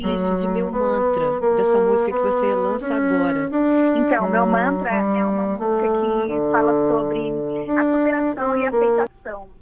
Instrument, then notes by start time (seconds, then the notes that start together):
bassoon
0.03 F#3
0.71 B3
1.40 A#3
2.09 B3
2.80 C#4
3.50 D4
4.19 F#3
4.89 G3
5.58 A3
6.27 D3
7.66 D4
8.38 C4
8.71 A#3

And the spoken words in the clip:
gente de Meu Mantra, dessa música que você lança agora. Então, meu mantra é uma música que fala sobre a superação e a aceitação.